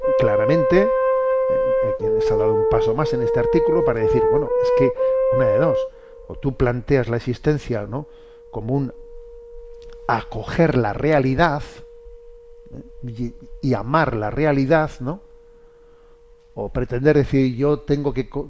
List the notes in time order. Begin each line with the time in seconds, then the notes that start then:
0.00 C5
1.99 A4
3.00 A#4
3.97 A4
4.45 B4
4.95 C5
5.92 A#4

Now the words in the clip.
claramente, eh, quien ha dado un paso más en este artículo para decir, bueno, es que una de dos, o tú planteas la existencia ¿no? como un acoger la realidad ¿eh? y, amar la realidad, ¿no? O pretender decir yo tengo que,